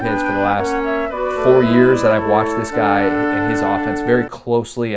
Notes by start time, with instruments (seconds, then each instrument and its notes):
0.00 bassoon B3, clarinet D4, oboe B4, flute G5
0.54 bassoon A#3, clarinet C#4, oboe C#5, flute F#5
0.84 flute E5
1.09 bassoon B3, clarinet F#4, oboe B4, flute D5
1.35 bassoon A3
1.60 bassoon G#3, clarinet E4, flute E5
1.91 flute D5
2.15 bassoon A3, oboe A4, flute C#5
2.69 bassoon D3, clarinet D4, flute F#5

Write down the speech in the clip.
his for the last four years that I've watched this guy and his offense very closely.